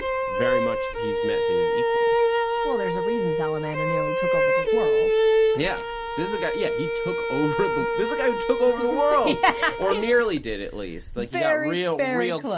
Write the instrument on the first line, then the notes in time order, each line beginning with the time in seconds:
violin
0.00 C5
0.93 A#4
3.73 C5
4.65 A4
5.62 A#4